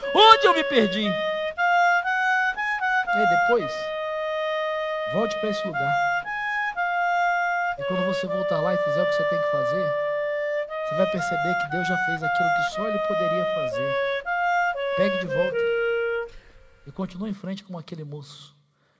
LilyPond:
\new Staff \with { instrumentName = "clarinet" } { \time 4/4 \tempo 4 = 118 cis''2 dis''4 f''4 | fis''4 gis''8 fis''8 f''4 dis''4~ | dis''2.~ dis''16 f''8.~ | f''16 gis''4 f''2 cis''8.~ |
cis''16 d''2.~ d''8.~ | d''4 dis''4 f''4 fis''4 | f''4 dis''2 cis''4 | f''4 cis''4 c''8 ais'4. | }